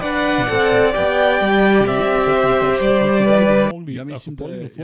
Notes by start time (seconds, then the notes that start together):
0.00 D4 B4 D5 F#5
0.48 C4 A4
0.91 B3 G4 G5
1.40 G3
1.86 C4 E5
2.34 C5
2.79 G3 D5
3.24 B4